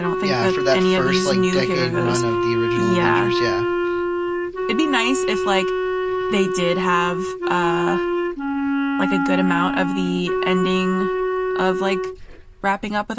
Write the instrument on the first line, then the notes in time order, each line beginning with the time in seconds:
clarinet
0.00 F#4
1.90 F4
4.53 F#4
7.39 F4
8.35 C#4
10.24 F#4